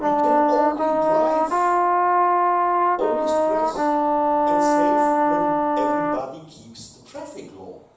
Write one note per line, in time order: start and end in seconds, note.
0.00 0.75 D4
0.78 1.50 D#4
1.50 2.99 F4
2.99 3.74 D#4
3.76 6.20 D4